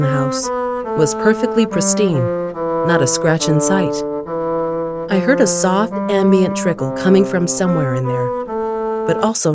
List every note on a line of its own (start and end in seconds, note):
0.00 0.42 C4
0.42 0.84 B3
0.84 1.68 A3
1.70 2.11 G3
2.11 2.53 F3
2.53 3.37 E3
3.38 4.23 D3
4.25 5.07 E3
5.07 5.90 F3
5.90 6.74 G3
6.76 7.61 C3
7.62 8.02 C4
8.02 8.45 B3
8.46 9.29 A3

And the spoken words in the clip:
the house, was perfectly pristine, not a scratch in sight. I heard a soft, ambient trickle coming from somewhere in there, but also